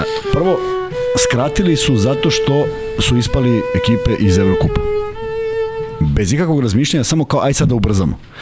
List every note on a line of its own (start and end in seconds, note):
0.00 0.23 A4
0.23 0.44 G4
0.44 0.91 F#4
0.91 1.38 B4
1.40 3.26 A4
3.26 4.20 B4
4.22 4.67 A4
4.67 5.14 G#4
5.14 6.08 A4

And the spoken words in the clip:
Uh, prvo, skratili su zato što su ispali ekipe iz Evrokupa bez ikakvog razmišljanja, samo kao aj sad da ubrzamo.